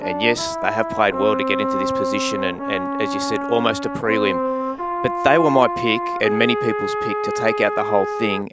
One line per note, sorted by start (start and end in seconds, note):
0.00 0.36 D4
0.36 1.09 E4
1.11 2.56 C4
2.56 4.02 C#4
4.05 4.77 C4
4.77 6.23 F4
6.23 8.42 G#4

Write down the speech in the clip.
And yes, they have played well to get into this position and, and as you said, almost a prelim. But they were my pick and many people's pick to take out the whole thing.